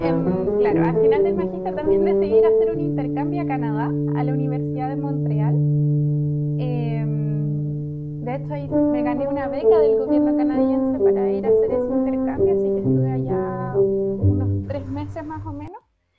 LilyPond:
\new Staff \with { instrumentName = "tuba" } { \time 4/4 \tempo 4 = 131 e8 fis8 gis8 e8 a8 g8 fis4 | g4 a4 d2~ | d1~ | d1~ |
d2. d'4 | cis'4 a4 d'4 c'4 | g4 a8 b8 c'4 g4 | c4 fis4 g4 g,4 | }